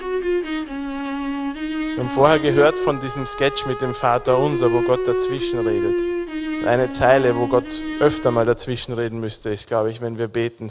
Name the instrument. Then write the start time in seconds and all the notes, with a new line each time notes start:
viola
0.00 F#4
0.21 F4
0.43 D#4
0.66 C#4
1.54 D#4
2.01 C#4
2.25 D#4
2.46 F4
2.68 F#4
2.91 G#4
4.26 F#4
4.51 F4
4.92 F#4
5.38 F4
6.27 D#4
6.78 C#4
7.64 D#4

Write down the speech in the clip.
Wir haben vorher gehört von diesem Sketch mit dem Vater unser, wo Gott dazwischen redet. Eine Zeile, wo Gott öfter mal dazwischen reden müsste, ist, glaube ich, wenn wir beten,